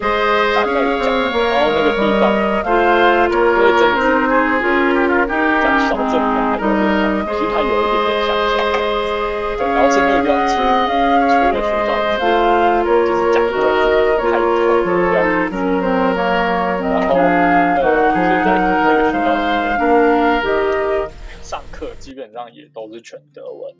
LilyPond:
<<
  \new Staff \with { instrumentName = "flute" } { \time 4/4 \tempo 4 = 91 dis''4 f''2 dis''4 | f''4 cis''4 c''4 ais'4~ | ais'4 gis'4 dis''2~ | dis''2~ dis''8 f''4 fis''8~ |
fis''8 f''4 dis''4 f''4 cis''8~ | cis''8 dis''4 cis''4. c''8 ais'8 | c''8 cis''4 dis''8 f''4 fis''4~ | fis''4 f''2 dis''4 | }
  \new Staff \with { instrumentName = "oboe" } { \time 4/4 c''4 cis''2. | c''4 ais'4. gis'4 g'16 f'16 | g'4 dis'4 ais'4 c''4~ | c''2~ c''8 cis''4 dis''8~ |
dis''4 cis''8 c''2 ais'8~ | ais'2~ ais'8 a'4 ais'8~ | ais'2 gis'4 fis'8 gis'8 | ais'4 c''4 ais'2 | }
  \new Staff \with { instrumentName = "clarinet" } { \time 4/4 gis'2 ais'2 | f'2 dis'4 f'4 | dis'8 cis'8 c'4 dis'4 gis'4~ | gis'1~ |
gis'2~ gis'8 f'4.~ | f'8 fis'4 f'4. dis'8 cis'8 | c'8 ais4 c'8 d'4 dis'4~ | dis'2 d'4 g'4 | }
  \new Staff \with { instrumentName = "bassoon" } { \time 4/4 gis4 cis'8 c'8 ais8 gis8 g4 | a4 ais4 c'4 cis'4 | dis'4 gis4 g4 gis4~ | gis2~ gis8 cis'4. |
c'8 cis'4 gis4 a4 ais8~ | ais8 dis4 ais4 f4 fis8~ | fis2 f4 dis8 f8 | fis8 dis8 gis4 ais4 dis4 | }
>>